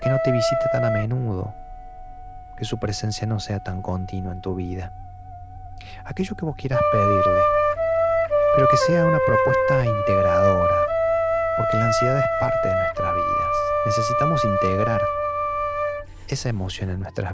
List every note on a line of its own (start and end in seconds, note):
0.00 1.03 E5
1.03 6.71 F#5
6.71 7.75 D5
7.75 8.27 E5
8.29 8.79 D5
8.79 9.83 C5
9.84 10.87 D5
10.87 12.94 E5
12.95 16.05 D5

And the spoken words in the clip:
que no te visite tan a menudo, que su presencia no sea tan continua en tu vida. Aquello que vos quieras pedirle, pero que sea una propuesta integradora, porque la ansiedad es parte de nuestras vidas. Necesitamos integrar esa emoción en nuestras